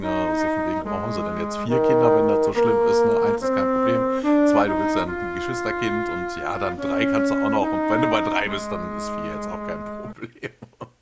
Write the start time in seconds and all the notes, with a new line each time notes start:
0.02 D#4
0.84 G#3
1.67 D#3
2.54 A#3
3.40 C4
4.23 D4
4.66 D#4
5.07 F4
6.76 C#4
7.61 D#4
8.45 G#3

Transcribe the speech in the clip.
Ne? So von wegen, warum haben sie denn jetzt vier Kinder, wenn das so schlimm ist? Ne? Eins ist kein Problem. Zwei, du willst ja ein Geschwisterkind und ja, dann drei kannst du auch noch. Und wenn du bei drei bist, dann ist vier jetzt auch kein Problem.